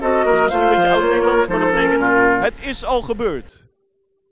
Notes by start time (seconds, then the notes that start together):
0.00 C4 F#4 A4 D#5
0.24 A#3 A#4
0.48 A3 F4 C5 F5
0.75 F3
0.98 A#3 C#5
1.21 A#4
1.47 F3 D#4 A4 C5
1.71 C#4 A#4
1.97 A#2 F4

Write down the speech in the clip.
Dat is misschien een beetje oud-Nederlands, maar dat betekent het is al gebeurd.